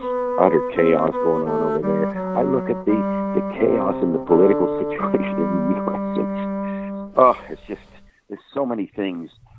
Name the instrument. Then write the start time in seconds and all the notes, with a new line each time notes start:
bassoon
0.00 B3
0.75 C4
1.10 B3
1.44 A3
1.81 G3
2.13 F#3
2.87 G3
3.55 C3
4.26 D3
4.98 G3